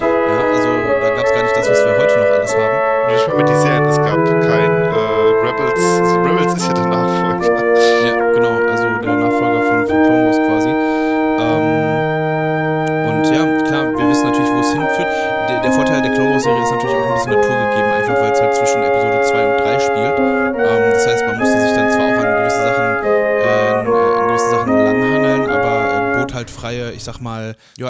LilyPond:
<<
  \new Staff \with { instrumentName = "trumpet" } { \time 4/4 \tempo 4 = 73 e''1 | d''4 b'4 c''2 | a'4 d''4 ais'4 f''4 | g''1~ |
g''4 gis''4 g''4 gis''4 | ais''4 gis''4 f''2~ | f''4 fis''4 gis''4 f''4 | dis''4 cis''4 dis''4 f''4 | }
  \new Staff \with { instrumentName = "horn" } { \time 4/4 b'4 cis''4 d''4 cis''4 | b'8 a'8 gis'4 a'2 | f'2. ais'4~ | ais'1~ |
ais'2. c''8 gis'8 | ais'8 cis''8 c''4 cis''2~ | cis''2 dis''4. cis''8 | c''4 ais'4 gis'2 | }
  \new Staff \with { instrumentName = "trombone" } { \time 4/4 gis'4. a'8 b'4 a'4 | fis'4 e'2 f'4 | c'4 ais2 f'4 | dis'1~ |
dis'4 f'4 dis'2 | f'8 g'16 f'16 gis'2.~ | gis'4 ais'4 gis'2~ | gis'8 fis'8 f'4 dis'4 cis'4 | }
  \new Staff \with { instrumentName = "tuba" } { \time 4/4 e'8 dis'8 cis'4 gis4 a4 | d4 e4 a4 f4~ | f4 ais2 d'4 | dis'2 dis2 |
dis'4 d'4 cis'4 c'4 | ais4 gis4 cis'2~ | cis'8 c'8 ais4 c'4 cis'4 | gis4 ais4 c'4 cis'4 | }
>>